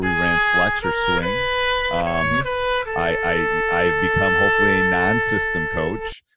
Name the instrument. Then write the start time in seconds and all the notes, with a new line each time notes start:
oboe
0.02 G#4
0.82 A#4
1.21 B4
2.05 C#5
2.44 B4
2.85 A4